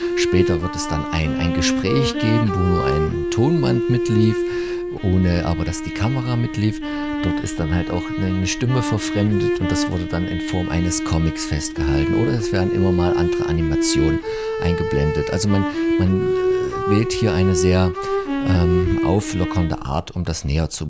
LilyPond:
\new Staff \with { instrumentName = "viola" } { \time 4/4 \tempo 4 = 97 f'4 d'4 c'4 ais8 d'8 | g'4 f'2. | dis'2. d'4 | dis'2 d'8 dis'8 f'8 d'8 |
dis'2. e'4 | f'2 e'4 a'4~ | a'4 d'8 e'8 fis'4 g'8 fis'8~ | fis'4 g'8 cis'8 fis'8 e'8 dis'4 | }